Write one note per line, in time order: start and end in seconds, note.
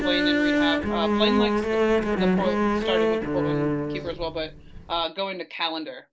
0.00 0.81 D4
0.83 1.63 G#3
1.63 2.03 A3
2.03 2.17 G#3
2.17 2.37 F#3
2.43 2.82 G#3
2.82 3.22 A3
3.25 4.05 D3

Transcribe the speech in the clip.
Blaine and Reed have. Uh, Blaine likes the the Port starting with the Portland keeper as well, but uh, going to Callender.